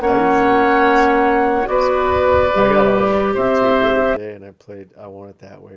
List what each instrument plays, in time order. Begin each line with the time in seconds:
0.00 bassoon A#3, clarinet C#4, oboe C#5, flute F#5
1.65 bassoon B3, clarinet F#4, oboe B4, flute D5
2.53 bassoon G3, clarinet G4
3.34 bassoon C4, oboe C5, flute E5